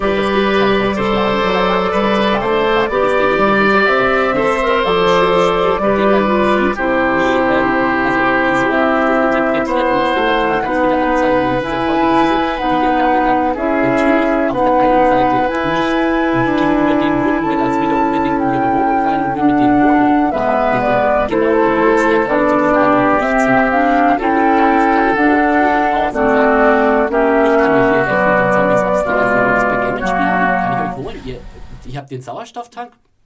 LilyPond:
<<
  \new Staff \with { instrumentName = "flute" } { \time 4/4 \tempo 4 = 62 d''1 | e''4 d''2 c''4~ | c''4 e''4 fis''2 | gis''4 fis''4 e''4 fis''4 |
gis''2 a''4 g''4 | fis''4 e''8 d''8 c''4 d''4 | e''8 f''8 g''4 fis''4 d''4 | e''4 d''2 cis''4 | }
  \new Staff \with { instrumentName = "oboe" } { \time 4/4 b'4 c''4 b'8 c''8 d''4~ | d''8 c''4. b'4 g'4~ | g'2 c''4 b'4~ | b'2 gis'4 b'4~ |
b'2 a'2~ | a'4 b'4 a'4. g'8~ | g'4 a'2 fis'4 | g'8 fis'4. f'4 fis'4 | }
  \new Staff \with { instrumentName = "clarinet" } { \time 4/4 g'4 a'2 g'4~ | g'8 a'16 ais'16 a'4 g'8 f'8 e'4~ | e'2. dis'4 | e'4 dis'4 e'4 dis'4 |
e'1 | d'4 b4 e'4 d'4 | c'8 d'8 e'4 d'4 c'4 | cis'4 fis4 gis4 ais4 | }
  \new Staff \with { instrumentName = "bassoon" } { \time 4/4 g4. fis8 g8 a8 b8 g8 | c'4 f4 g4 c4~ | c4 c'4 b8 a8 b4 | e'4 b4 cis'4 b4 |
e'4 d'4 cis'2 | d'4 gis4 a4 b4 | c'4 cis'4 d'4 a4 | ais4 b4 b,4 fis4 | }
>>